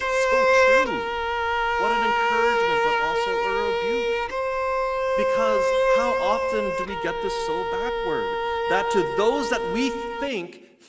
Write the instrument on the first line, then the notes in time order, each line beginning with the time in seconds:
violin
0.00 C5
0.85 A#4
4.29 C5
6.87 A#4